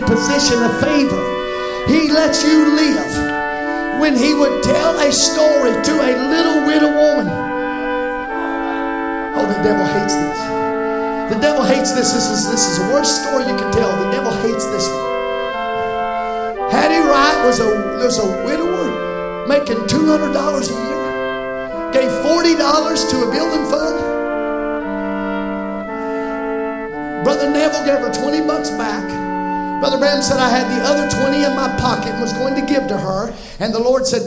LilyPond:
<<
  \new Staff \with { instrumentName = "flute" } { \time 4/4 \tempo 4 = 58 b'8 cis''8 d''4 e''4 fis''4 | d''4 e''4 fis''4 g''4~ | g''4 fis''4 e''4 fis''4 | g''2 e''4 f''4 |
g''8 f''8 e''4 d''2 | e''2 c''4 d''4 | e''2 fis''2 | a''4 g''2. | }
  \new Staff \with { instrumentName = "oboe" } { \time 4/4 fis'4 b'4 a'2 | b'4 a'2 b'4 | a'1 | g'8 a'8 b'4 c''2 |
d''4. c''4. b'4 | c''4 b'4 a'8 g'8 f'4 | ais'4 a'2.~ | a'4 b'2. | }
  \new Staff \with { instrumentName = "clarinet" } { \time 4/4 d'8 e'8 fis'4 e'4 d'8 e'8 | fis'4 e'4 d'2 | e'4 d'4 cis'4 d'4~ | d'4 g'2 a'4 |
g'4. a'16 ais'16 a'4 g'4~ | g'4 e'2 d'4~ | d'4 cis'4 d'2~ | d'1 | }
  \new Staff \with { instrumentName = "bassoon" } { \time 4/4 b2 cis'4 d'4 | b4 cis'4 d'4 b4 | cis'4 d'4 a4 d'8 c'8 | b8 a8 g4 c'8 b8 a4 |
b4 c'4 f4 g4 | c4 gis4 a4 ais8 a8 | g4 a4 d2 | fis4 g2. | }
>>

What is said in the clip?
position of favor. He lets you live. When he would tell a story to a little widow woman. Oh, the devil hates this. The devil hates this. This is this is the worst story you can tell. The devil hates this one. Hattie Wright was a there's a widower making two hundred dollars a year. Gave forty dollars to a building fund. Brother Neville gave her 20 bucks back. Brother Branham said, I had the other 20 in my pocket and was going to give to her. And the Lord said,